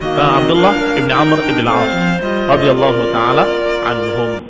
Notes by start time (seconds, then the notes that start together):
0.00 D#3 A#3 F#4 D#5
0.28 C4
0.53 A#3 D4 A#4 F5
1.08 D#4 G5
1.41 D4
1.64 A3 C4 C5 F5
1.92 F3
2.21 G3 F4 D#5
2.49 A3
2.76 A#3 A#4 D5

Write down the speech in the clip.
Uh, Abdullah ibni Amr ibni Al-As. Radhiyallahu taala anhum